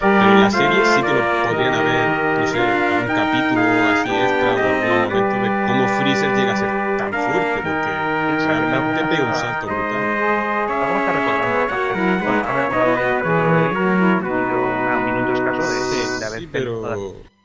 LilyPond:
<<
  \new Staff \with { instrumentName = "trumpet" } { \time 4/4 \tempo 4 = 118 d''4 f''4 d''4 dis''4~ | dis''4 f''4 g''4 f''4 | g''4 dis''4 d''2~ | d''2 f''4 g''4~ |
g''2. dis''4~ | dis''4 e''2 fis''4~ | fis''8 e''8 dis''4 cis''2 | b'1 | }
  \new Staff \with { instrumentName = "trumpet" } { \time 4/4 ais'4 c''4 ais'2~ | ais'2. gis'4 | g'4. a'8 b'2~ | b'2 ais'2~ |
ais'2. c''4~ | c''4 cis''2~ cis''8 ais'8 | b'8 cis''4 b'4. ais'4 | fis'1 | }
  \new Staff \with { instrumentName = "saxophone" } { \time 4/4 g'4 f'2 g'4~ | g'4 f'4 dis'2 | d'4 dis'8 f'8 g'2~ | g'2 d'4 dis'4~ |
dis'1 | gis'2. fis'8 e'8 | dis'8 cis'8 dis'16 e'16 fis'8 gis'4 fis'8 e'8 | dis'1 | }
  \new Staff \with { instrumentName = "cello" } { \time 4/4 g4 a4 ais4 dis4~ | dis4 d'4 dis'2 | b4 c'4 g2~ | g2 ais4 dis4~ |
dis2. gis4~ | gis4 cis'4. b8 ais8 fis8 | gis8 ais8 b4 e4 fis4 | b,1 | }
>>